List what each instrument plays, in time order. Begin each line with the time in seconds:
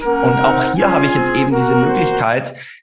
0.00 bassoon A#3, clarinet C#4, oboe A#4, flute F#5
0.37 bassoon C4, clarinet D#4
0.75 bassoon C#4, clarinet F4, oboe G#4, flute G#5
1.13 bassoon C4
1.49 bassoon A#3, clarinet F#4, oboe A#4, flute F#5
1.87 oboe C5